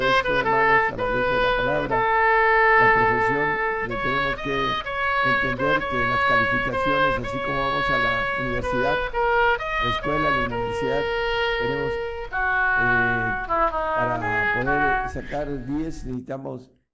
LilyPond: \new Staff \with { instrumentName = "oboe" } { \time 4/4 \tempo 4 = 127 c''8 b'8 a'4 b'2 | a'1~ | a'16 cis''4 dis''4 cis''4. c''16~ | c''16 cis''2 c''4 cis''8.~ |
cis''2~ cis''16 b'4 ais'8.~ | ais'16 dis''4 cis''4 ais'4.~ ais'16~ | ais'2 fis'2~ | fis'8 e'8 dis'4 gis'4 fis'4 | }